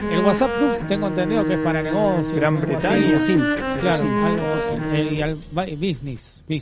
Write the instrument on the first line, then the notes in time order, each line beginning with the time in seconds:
cello
0.00 G#3
0.39 A#3
0.81 D#3
2.80 D#4
3.39 D4
3.60 C4
3.79 A#3
3.99 G#3
4.38 A#3
4.77 D#3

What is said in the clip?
El WhatsApp Plus tengo entendido que es para negocios, Gran algo así. Bretaña. Sí, Sim. El claro, Busin, el algo, Busin. eh, y al business, business.